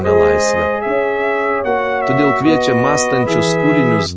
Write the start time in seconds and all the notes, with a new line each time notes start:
0.00 G#3 G#4 C5 D#5
0.81 C#4 C#5 E5
1.64 A#3 F#4 F#5
2.01 E5
2.44 B3 B4 D#5
3.26 E3 G#4 E5